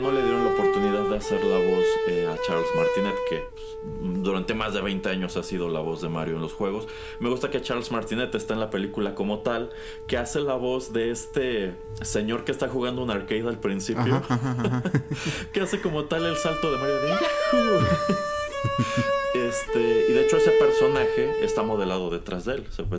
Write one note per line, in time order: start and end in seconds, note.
0.00 1.15 G4
1.22 2.35 A4
2.35 3.50 B4
3.50 16.17 A4
16.17 18.48 D5
18.51 19.66 C#5
19.66 21.97 A4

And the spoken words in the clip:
no le dieron la oportunidad de hacer la voz eh, a Charles Martinet, que pues, durante más de 20 años ha sido la voz de Mario en los juegos. Me gusta que Charles Martinet está en la película como tal, que hace la voz de este señor que está jugando un arcade al principio, que hace como tal el salto de Mario de Yahoo. Este, y de hecho ese personaje está modelado detrás de él, se ve